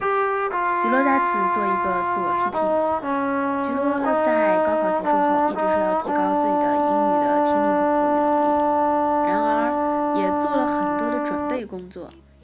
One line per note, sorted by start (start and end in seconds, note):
0.00 0.51 G4
0.51 2.53 F4
2.53 3.01 D#4
3.01 4.02 C#4
4.05 5.03 D#4
5.03 5.54 D4
5.54 6.05 D#4
6.07 11.60 D4